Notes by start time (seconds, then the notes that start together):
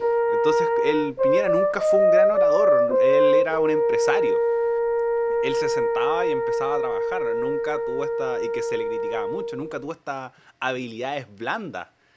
0.00 A#4
1.17 C5
1.45 D5
1.78 D#5
2.34 D5
2.90 C5
3.49 A#4